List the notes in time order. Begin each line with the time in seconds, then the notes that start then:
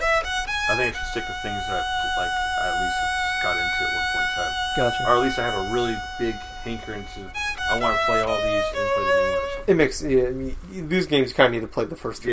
0.00 E5
0.24 F#5
0.46 G#5
0.94 F#5
7.33 G#5
7.57 F#5
7.80 E5
8.26 D#5
8.73 C#5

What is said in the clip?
I think I should stick to things that I like. I at least have got into at one point in time, gotcha. or at least I have a really big hankering to. I want to play all these and play the new one or something. It makes yeah, I mean, these games kind of need to play the first three